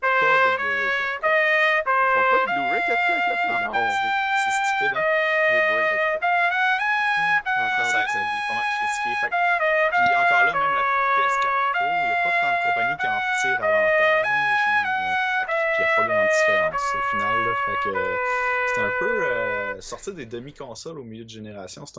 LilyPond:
\new Staff \with { instrumentName = "trumpet" } { \time 4/4 \tempo 4 = 97 c''4 cis''4 dis''4 c''4 | f''2 g''2 | dis''2 f''8 fis''8 gis''4 | fis''4 gis''2 f''8 dis''8 |
f''4 cis''2 f''4~ | f''4 fis''4 dis''4 gis''4 | fis''4 e''4 dis''4 cis''4~ | cis''4 b'2. | }